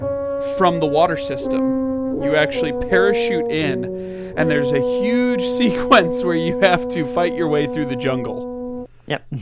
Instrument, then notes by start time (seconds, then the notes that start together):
tuba
0.00 C#4
1.42 C4
2.18 C#4
2.53 B3
2.89 A#3
3.61 F#3
4.36 B3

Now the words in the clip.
from the water system. You actually parachute in, and there's a huge sequence where you have to fight your way through the jungle Yep.